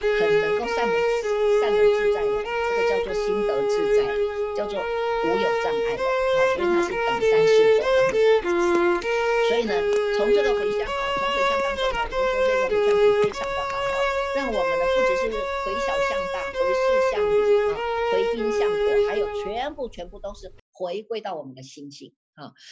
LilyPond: \new Staff \with { instrumentName = "violin" } { \time 4/4 \tempo 4 = 98 gis'4 ais'4 gis'2 | ais'4 gis'2~ gis'8. ais'16~ | ais'4.~ ais'16 c''4 f'8 ais'8 a'16~ | a'8. c''8 a'8 f'4 ais'4 gis'16~ |
gis'4.~ gis'16 cis''4. c''16 ais'16 c''16~ | c''8. gis'4 cis''2 c''16~ | c''4 cis''2 c''4 | gis'4 ais'4 gis'2 | }